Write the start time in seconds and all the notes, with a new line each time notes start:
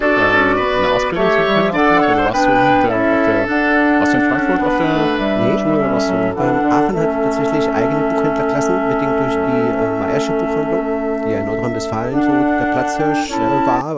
0.00 D4 F#4 A4 D5
0.31 C#4
0.55 B3 B4
1.14 A3 G4 C#5 E5
1.47 G3
1.72 D4 A4 D5 F#5
2.01 C#5
2.17 C5
2.32 B3 D4 B4 G5
2.88 C#4 E4 A4 E5
3.43 D4 F#5
4.33 C#4
4.59 B3 B4
4.93 A3
5.17 G3 E5
5.78 C#4 A4
6.06 F#3
6.34 E3 D4 F#5
6.61 D3
6.92 A3 C#4 E5
12.09 D4 F#5
12.98 G5
13.28 C#4 E4 A5